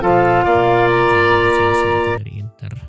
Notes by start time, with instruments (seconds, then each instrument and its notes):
0.00 bassoon F3, clarinet F4, oboe A4, flute F5
0.44 bassoon A#3, oboe D5
0.90 flute A#5